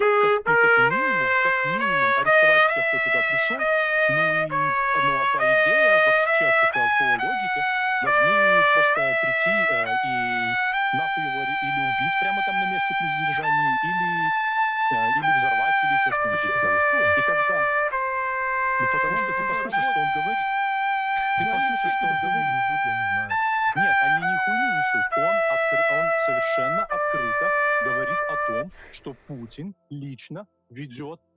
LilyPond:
\new Staff \with { instrumentName = "trumpet" } { \time 4/4 \tempo 4 = 67 gis'8 ais'8 c''4 cis''8 dis''8 e''4 | dis''4 cis''4 dis''4 e''8 gis''8 | fis''4 d''4 e''4 fis''4 | g''2. a''4~ |
a''4 g''4 d''2 | c''2 g''2~ | g''2 a''8 g''8 fis''4 | e''2 d''2 | }